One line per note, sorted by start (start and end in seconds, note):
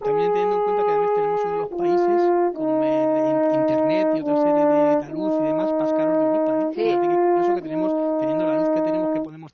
0.01 1.70 G#4
1.71 2.54 F4
2.54 4.20 D#4
4.20 5.04 D4
5.08 6.75 D#4
6.75 7.60 F4
7.61 9.29 D#4